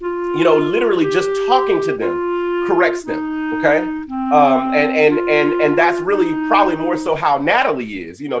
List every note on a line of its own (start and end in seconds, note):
0.00 0.99 F4
0.99 1.99 G4
1.99 3.00 F4
3.03 4.04 D#4
4.06 5.07 C4
5.07 6.08 F4
6.08 7.10 D#4